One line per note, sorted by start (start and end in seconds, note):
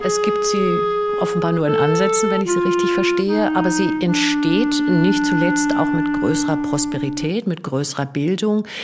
0.00 1.61 G#4
1.64 2.44 A4
2.44 3.25 F4
3.25 4.04 D#4
4.04 7.28 D4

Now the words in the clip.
Es gibt sie offenbar nur in Ansätzen, wenn ich sie richtig verstehe, aber sie entsteht nicht zuletzt auch mit größerer Prosperität, mit größerer Bildung.